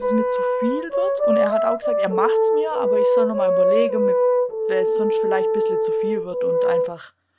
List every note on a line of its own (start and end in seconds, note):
0.00 0.88 B4
0.90 1.19 C#5
1.19 1.48 D5
1.48 1.78 E5
1.82 2.10 D5
2.10 2.70 A4
2.71 3.30 B4
3.30 3.89 C#5
3.89 4.49 B4
4.49 6.29 A4
6.30 6.90 B4